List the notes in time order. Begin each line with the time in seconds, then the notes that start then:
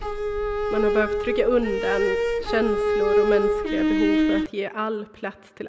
0.01 G#4
1.63 A#4
2.45 G#4
3.64 D#4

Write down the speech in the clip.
Man har behövt trycka undan känslor och mänskliga behov för att ge all plats till